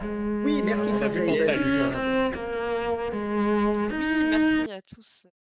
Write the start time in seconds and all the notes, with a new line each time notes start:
0.01 G#3
1.53 C#4
1.93 C4
2.34 A#3
3.12 G#3
3.90 D#4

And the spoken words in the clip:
On- Oui, merci on a Fab. Fab. Oui, merci à tous.